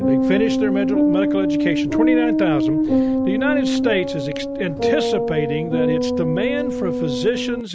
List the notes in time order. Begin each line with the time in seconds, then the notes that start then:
0.00 C4
0.92 D4
1.90 D#4
2.88 C4
3.83 C#4
4.79 A#3
5.70 B3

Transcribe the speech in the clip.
they finished their med- medical education, 29,000, the United States is ex- anticipating that its demand for physicians